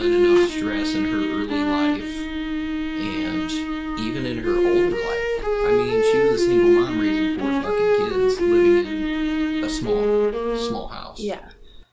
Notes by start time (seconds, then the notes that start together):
0.00 F4
0.49 D#4
1.49 D4
1.99 D#4
4.43 F4
4.92 A#4
5.42 G#4
5.89 A4
6.37 F4
6.87 D#4
7.40 C#4
7.63 G#4
8.10 F#4
8.39 F4
8.84 D#4
9.84 G#3
10.33 A#3